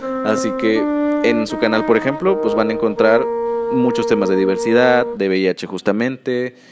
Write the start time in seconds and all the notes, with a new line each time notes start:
0.00 C4
0.72 D4
1.48 D#4
2.23 D#3
2.95 A#3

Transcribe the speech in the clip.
Así que en su canal, por ejemplo, pues van a encontrar muchos temas de diversidad, de VIH justamente,